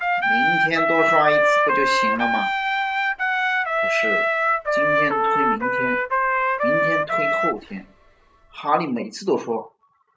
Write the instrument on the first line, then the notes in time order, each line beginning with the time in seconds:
trumpet
0.00 F5
0.21 G5
0.75 E5
1.23 D5
1.68 C5
2.19 G5
3.18 F#5
3.65 E5
4.65 D5
5.10 A4
5.60 B4
6.10 C5
6.59 D5
7.08 E5